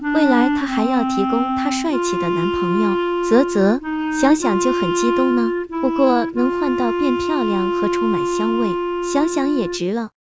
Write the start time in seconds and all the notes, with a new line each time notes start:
0.00 D4
0.64 C4
1.89 F4
3.79 D#4
4.39 F4
5.69 E4
6.33 F4